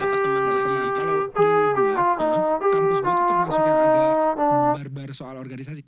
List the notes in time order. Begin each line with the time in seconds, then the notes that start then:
0.00 G4
1.35 G#4
1.75 G4
1.96 F4
2.17 D#4
2.60 G4
3.03 F4
3.50 D#4
4.37 D4